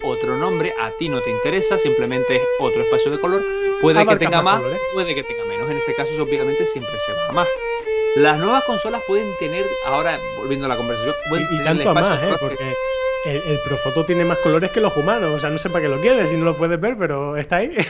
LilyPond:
\new Staff \with { instrumentName = "violin" } { \time 4/4 \tempo 4 = 115 a'2 b'4 a'4 | b'4 a'4 g'2 | c''2 ais'2 | a'4 d''4 c''8 ais'8 a'4 |
d''4 c''2.~ | c''8 d''4 e''4 d''4. | c''4. d''4. c''4 | d''2 c''2 | }